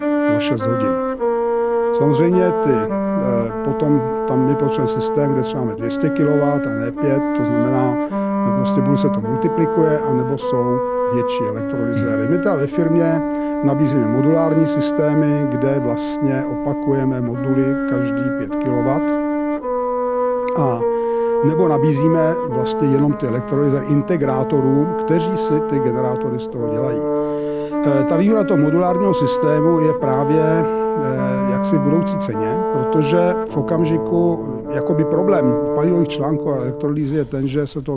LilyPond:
\new Staff \with { instrumentName = "bassoon" } { \time 4/4 \tempo 4 = 52 d'8 c'8 ais4 a8 g8 a4~ | a4 cis'4 d'4 g4 | a4 b4 cis'4 d'4~ | d'2. cis'4 |
d'4 b4 ais4 b8 a8 | gis4 a2 d4 | d'8 cis'8 b4 a4 g4 | a4 a,4 d2 | }